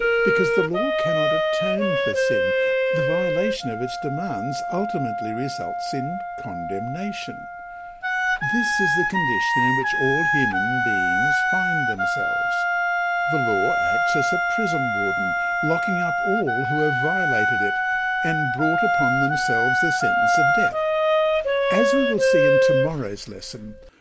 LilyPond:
\new Staff \with { instrumentName = "clarinet" } { \time 4/4 \tempo 4 = 84 ais'4 dis''4. cis''8 c''4~ | c''4 f''2.~ | f''2.~ f''16 fis''8 gis''16~ | gis''8. ais''4 gis''4 fis''4~ fis''16~ |
fis''8. f''2.~ f''16~ | f''2. fis''4~ | fis''2 f''4 fis''4 | f''4 dis''4 cis''4 c''4 | }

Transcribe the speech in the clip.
Because the law cannot atone for sin, the violation of its demands ultimately results in condemnation. This is the condition in which all human beings find themselves. The law acts as a prison warden, locking up all who have violated it, and brought upon themselves the sentence of death. As we will see in tomorrow's lesson,